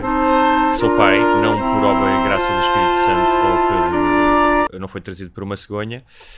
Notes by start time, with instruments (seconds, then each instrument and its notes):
0.00 bassoon C4, clarinet D#4, oboe C5, flute A5
0.77 bassoon D4, clarinet F4, oboe A#4, flute A#5
1.56 clarinet C4, bassoon E4, oboe C5
2.34 clarinet F4, bassoon F4, flute A5
3.11 bassoon E4
3.90 bassoon D4, oboe D5, flute A#5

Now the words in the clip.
que, que sou pai, não por obra e graça do Espírito Santo ou por. eh, não foi trazido por uma cegonha.